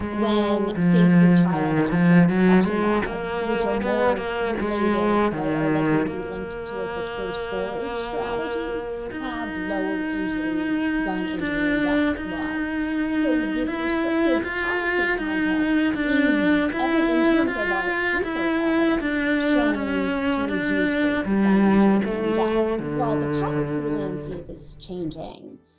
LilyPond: \new Staff \with { instrumentName = "cello" } { \time 4/4 \tempo 4 = 79 gis4 f4 dis8 f8 fis8 gis8 | ais4 b8 ais8 gis4 dis4 | ais1 | dis'2. d'4 |
dis'2 e'4 f'4 | dis'4 d'4 e'4 f'4 | e'4 d'4 cis'4 d'4 | g4 a4 d2 | }